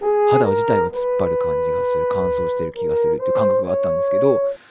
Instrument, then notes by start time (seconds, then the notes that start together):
horn
0.01 G#4
0.44 A#4
0.93 B4
2.75 A#4
3.18 C5
3.64 C#5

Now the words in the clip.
肌自体は突っ張る感じがする。乾燥してる気がするっていう感覚があったんですけど